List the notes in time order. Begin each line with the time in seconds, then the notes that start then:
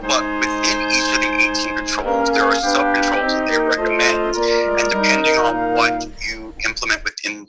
0.00 G#3 D#4 C5 G#5
2.03 A#3 C#4 A#4 F5
2.32 G#4
2.61 B3 D4 G4
3.18 C4 D#4 D#5
3.49 A#3
3.76 A3 F4 C5
4.33 A#3 A#4 D5
4.65 G#3
4.91 G3 D#4 D#5
5.22 D#3
5.50 A#2 F5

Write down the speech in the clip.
but within each of the 18 controls, there are sub controls that they recommend, and depending on what you implement within